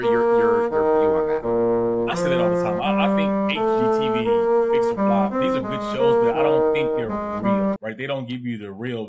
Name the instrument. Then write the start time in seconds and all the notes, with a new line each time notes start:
bassoon
0.02 A#3
0.70 D#3
1.41 A#2
2.11 F3
2.83 G3
3.54 A3
4.24 A#3
4.96 G3
5.30 C4
5.62 G#3
5.97 A#3
6.33 D#3
7.08 G#3
7.42 G3